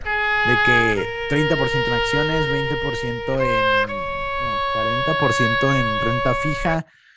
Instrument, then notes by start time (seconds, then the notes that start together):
oboe
0.05 G#4
0.96 A#4
3.38 C5
3.87 C#5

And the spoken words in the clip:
De que 30% en acciones, 20% en, no, 40% en renta fija,